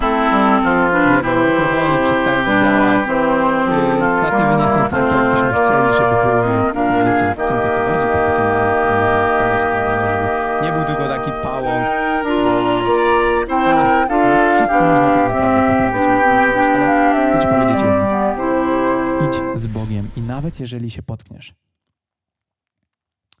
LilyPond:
<<
  \new Staff \with { instrumentName = "flute" } { \time 4/4 \tempo 4 = 98 a'4. b'8 c''2 | b'4 c''4 a'4 ais'4 | c''4 d''4. dis''8 f''4 | dis''1~ |
dis''2. g''4 | ais''2 g''4 f''4~ | f''4 e''4 g''4. f''8 | e''4 d''4 c''2 | }
  \new Staff \with { instrumentName = "oboe" } { \time 4/4 e'4 f'4 g'2~ | g'2~ g'8 f'4 e'8 | f'2. ais'8 gis'8 | g'1~ |
g'2. ais'4~ | ais'4 d''4 c''8 ais'8 a'4 | g'1~ | g'1 | }
  \new Staff \with { instrumentName = "clarinet" } { \time 4/4 c'4. d'8 e'2 | d'4 c'2 ais4 | c'4 ais4. c'8 d'4 | ais1~ |
ais2. dis'4 | f'2 e'4 f'4 | d'4 c'4 d'8 c'8 d'4~ | d'8 c'4 b8 e'2 | }
  \new Staff \with { instrumentName = "bassoon" } { \time 4/4 a8 g8 f4 e4 c4 | g4 e4 f4 g4 | a4 ais2 ais,4 | dis1~ |
dis2. dis'4 | d'4 ais4 c'4 d'4 | b4 c'4 b2 | c'4 g4 c2 | }
>>